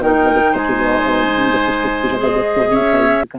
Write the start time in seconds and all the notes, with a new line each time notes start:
0.00 D#3 D#4 A#4 G5
0.52 G#3 C5 G#5
2.17 G#4 D#5
2.70 C#4 C#5 E5